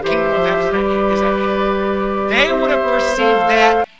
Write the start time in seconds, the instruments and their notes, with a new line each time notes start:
0.00 bassoon E3, clarinet G4, oboe C5, flute E5
0.35 bassoon F3
0.71 bassoon G3, oboe B4, flute D5
2.47 bassoon C4, oboe C5, flute E5
2.82 bassoon B3
3.15 bassoon A3, clarinet A4, flute F5